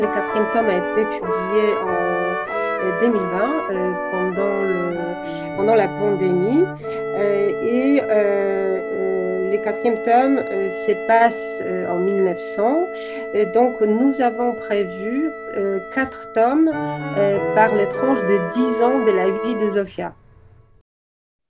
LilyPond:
<<
  \new Staff \with { instrumentName = "trumpet" } { \time 4/4 \tempo 4 = 97 d''2 cis''4 d''4 | e''8 d''8 cis''4 d''4 e''4 | fis''2. e''4~ | e''1~ |
e''1~ | e''1~ | e''2. fis''4 | e''4 d''4 cis''2 | }
  \new Staff \with { instrumentName = "horn" } { \time 4/4 a'4 gis'4 a'2 | b'4 fis'2 a'4~ | a'1~ | a'1~ |
a'1~ | a'1~ | a'1 | gis'8 ais'8 b'4 a'2 | }
  \new Staff \with { instrumentName = "trombone" } { \time 4/4 fis'8 e'8 d'4 e'4 fis'4 | e'2 d'4 cis'4 | d'2. cis'4~ | cis'1~ |
cis'1~ | cis'1~ | cis'2. d'8 cis'8 | b4 e'2. | }
  \new Staff \with { instrumentName = "tuba" } { \time 4/4 d'8 cis'8 b4 a4 fis4 | gis4 ais4 b4 a8 g8 | fis8 e8 d2 a4~ | a1~ |
a1~ | a1~ | a2. d4 | e8 fis8 gis4 a2 | }
>>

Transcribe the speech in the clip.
Le quatrième tome a été publié en 2020 euh, pendant, le, pendant la pandémie. Euh, et le quatrième tome se passe en 1900. Et donc nous avons prévu quatre tomes euh, par les tranches de 10 ans de la vie de Zofia.